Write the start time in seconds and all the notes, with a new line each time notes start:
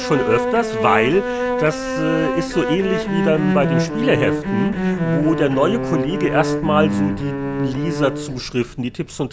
0.00 B3
0.57 A3
1.11 B3
1.68 C4
2.51 B3
2.80 A3
3.05 G3
3.37 F#3
3.61 E3
3.88 D3
4.45 G3
4.75 F#3
4.97 E3
5.23 D3
5.54 C3
6.08 D3
6.63 G2
7.18 C#3
7.74 D3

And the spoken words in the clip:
schon öfters, weil das äh, ist so ähnlich wie dann bei den Spieleheften, wo der neue Kollege erstmal so die Leserzuschriften, die Tipps und